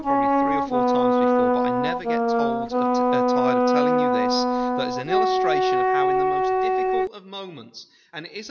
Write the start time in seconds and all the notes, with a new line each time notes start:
0.00 C#4
0.67 B3
2.01 A#3
2.67 B3
5.05 F#4